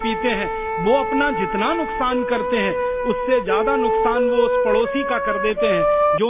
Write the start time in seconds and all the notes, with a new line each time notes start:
0.00 A4
2.07 B4
3.46 A4
4.13 B4
4.83 C#5
5.55 D5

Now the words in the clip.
पीते हैं, वो अपना जितना नुकसान करते हैं, उससे ज़्यादा नुकसान वो उस पड़ोसी का कर देते हैं, जो